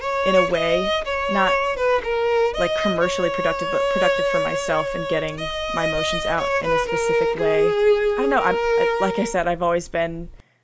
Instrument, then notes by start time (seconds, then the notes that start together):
violin
0.00 C#5
0.54 D#5
1.04 C#5
1.76 B4
2.03 A#4
2.53 D#5
3.00 C#5
5.37 D#5
6.38 C#5
6.62 B4
6.86 A#4
7.38 G#4
8.36 A#4